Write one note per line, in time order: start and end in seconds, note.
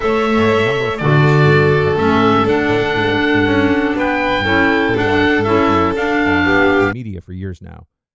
0.00 1.01 A3
0.00 0.98 A4
0.00 1.00 C#5
0.00 0.97 E5
0.97 1.96 D3
0.97 1.97 F#4
0.97 3.97 A4
0.97 1.96 D5
1.96 2.45 A3
1.96 2.47 C#4
1.96 2.47 E5
2.45 3.44 D4
2.45 4.45 D4
2.45 3.96 F#5
3.45 3.94 C#4
3.96 4.44 B3
3.96 4.43 B4
3.96 4.97 G5
4.43 4.94 C#4
4.43 4.93 E4
4.43 6.42 A4
4.93 5.43 D4
4.93 5.46 D4
4.93 5.43 F#5
5.43 5.95 C#4
5.43 5.94 E4
5.43 5.93 E5
5.95 6.45 D4
5.95 6.93 D4
5.95 6.93 F5
6.45 6.93 B3
6.45 6.93 G4